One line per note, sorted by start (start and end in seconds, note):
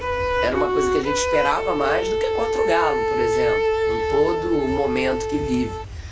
0.00 0.51 B4
0.53 1.04 F#4
1.04 1.54 B4
1.55 5.85 A4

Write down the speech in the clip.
era uma coisa que a gente esperava mais do que contra o Galo, por exemplo, com todo o momento que vive.